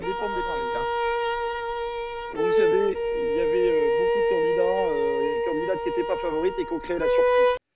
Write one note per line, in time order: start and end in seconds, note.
0.02 2.35 A#4
2.35 2.93 A4
2.93 6.99 A#4
6.99 7.57 B4